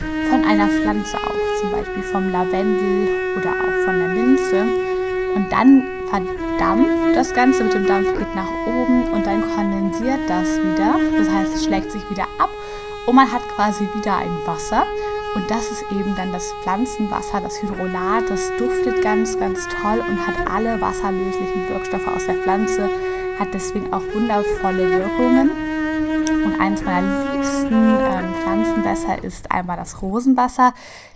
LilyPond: \new Staff \with { instrumentName = "cello" } { \time 4/4 \tempo 4 = 66 dis'4 gis'4 fis'2~ | fis'2. e'4 | fis'4 e'2 dis'4~ | dis'4 gis'2.~ |
gis'2.~ gis'8 fis'8~ | fis'4. f'4 fis'4.~ | fis'2~ fis'8 gis'8 fis'8 e'8 | dis'4. cis'4 c'8 e'4 | }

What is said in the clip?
von einer Pflanze auf, zum Beispiel vom Lavendel oder auch von der Minze. Und dann verdammt Dampf. Das Ganze mit dem Dampf geht nach oben und dann kondensiert das wieder. Das heißt, es schlägt sich wieder ab und man hat quasi wieder ein Wasser. Und das ist eben dann das Pflanzenwasser, das Hydrolat. Das duftet ganz, ganz toll und hat alle wasserlöslichen Wirkstoffe aus der Pflanze, hat deswegen auch wundervolle Wirkungen. Und eins meiner liebsten ähm, Pflanzenwässer ist einmal das Rosenwasser,